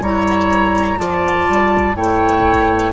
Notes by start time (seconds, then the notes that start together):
0.00 G3 E4 C#5 A#5
0.96 F3 F4 D5 A5
1.48 G3
1.95 A3 E4 C#5 G5